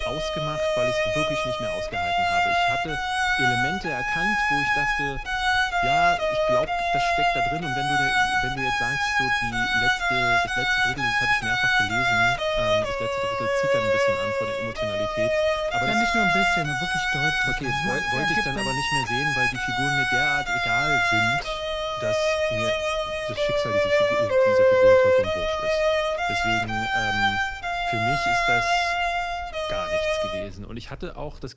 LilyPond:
\new Staff \with { instrumentName = "violin" } { \time 4/4 \tempo 4 = 63 dis''2 f''4 fis''4 | gis''4. fis''8 f''8 dis''8 f''4 | fis''4 gis''4 fis''8 f''8 fis''8 gis''8 | fis''8 f''8 dis''8 cis''2 dis''8~ |
dis''8 f''4 fis''4 gis''4 ais''8 | gis''8 fis''4 f''4 dis''4.~ | dis''8 d''4 c''4 dis''4 f''8 | g''4 f''2 dis''4 | }